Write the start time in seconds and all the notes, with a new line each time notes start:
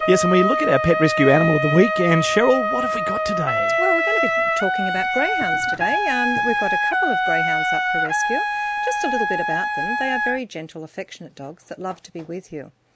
0.00 D#5
3.46 E5
4.59 F#5
5.78 G#5
6.92 F#5
8.08 G#5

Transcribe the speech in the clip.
Yes, and we look at our pet rescue animal of the week. And Cheryl, what have we got today? Well, we're going to be talking about greyhounds today. Um, we've got a couple of greyhounds up for rescue. Just a little bit about them. They are very gentle, affectionate dogs that love to be with you.